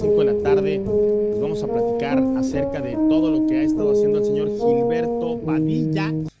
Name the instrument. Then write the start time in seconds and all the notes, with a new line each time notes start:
tuba
0.00 G#3
0.44 G3
0.86 G#3
1.67 A#3
2.09 C4
2.53 C#4
2.92 D#4
3.76 G#3
4.59 A#3
5.42 D#3